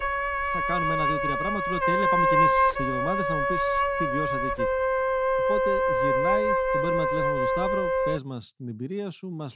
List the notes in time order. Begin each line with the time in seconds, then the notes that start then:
0.00 C#5
1.81 C5
2.74 C#5
4.57 C5